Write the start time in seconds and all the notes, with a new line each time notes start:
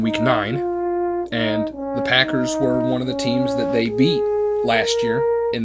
0.00 D#4
0.43 F4
1.31 D#4
1.71 C#4
2.15 D#4
3.00 C#4
3.85 G#4
4.71 A#4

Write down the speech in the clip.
week 9, and the Packers were one of the teams that they beat last year in